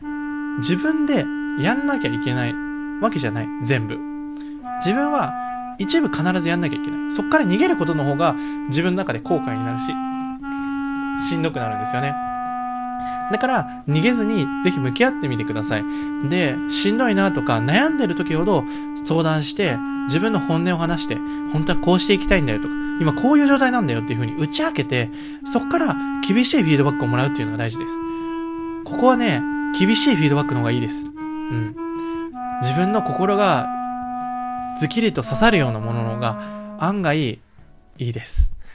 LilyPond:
\new Staff \with { instrumentName = "clarinet" } { \time 4/4 \tempo 4 = 52 d'1 | b4 d'2. | c'4 cis'4 b2 | cis'4 d'2.~ |
d'4 cis'4 d'2~ | d'2 cis'4 d'4 | e'4 d'2 dis'8 e'8 | b2~ b8 a8 gis4 | }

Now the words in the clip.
自分でやんなきゃいけないわけじゃない。全部。自分は一部必ずやんなきゃいけない。そっから逃げることの方が自分の中で後悔になるし、しんどくなるんですよね。だから、逃げずに、ぜひ向き合ってみてください。で、しんどいなとか、悩んでる時ほど、相談して、自分の本音を話して、本当はこうしていきたいんだよとか、今こういう状態なんだよっていう風に打ち明けて、そこから厳しいフィードバックをもらうっていうのが大事です。ここはね、厳しいフィードバックの方がいいです。うん。自分の心がズキリと刺さるようなものの方が案外いいです。